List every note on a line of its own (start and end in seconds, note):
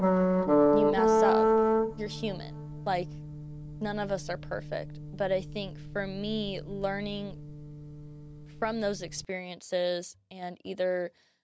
0.00 0.46 F#3
0.46 0.92 D3
0.96 1.85 A3
1.85 9.24 D3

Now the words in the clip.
you mess up. You're human. Like none of us are perfect. But I think for me, learning from those experiences and either